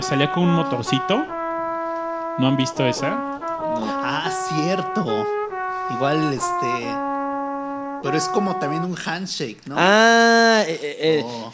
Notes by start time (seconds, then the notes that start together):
0.00 F#4
0.41 C#4
0.86 F#4
1.28 E4
2.75 D#4
2.98 C#4
3.40 E4
3.60 D#4
3.84 C#4
4.24 F#4
5.07 G#4
5.50 F#4
6.40 F4
6.81 C#4
8.04 F#4